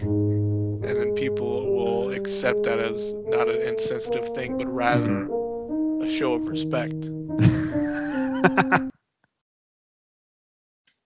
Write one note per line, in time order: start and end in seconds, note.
0.00 0.80 G#2
0.81 1.62 G#3
1.63 2.44 G3
2.44 3.24 G#3
3.24 4.05 A3
4.05 4.46 A#3
4.47 4.86 C4
4.86 5.27 D4
5.28 5.68 A#3
5.68 6.48 D#4
6.48 7.28 D#3
7.28 7.69 D#4
7.71 8.12 D4
8.12 8.90 C4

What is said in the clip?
and then people will accept that as not an insensitive thing, but rather mm-hmm. a show of respect.